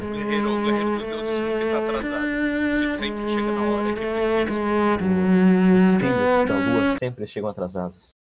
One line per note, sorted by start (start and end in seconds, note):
0.00 1.00 G#3
1.00 2.00 A3
2.01 2.99 D4
2.99 3.96 G#3
3.96 4.46 A3
4.49 4.99 G#3
5.00 6.00 F#3
6.01 6.47 B3
6.47 6.97 C#4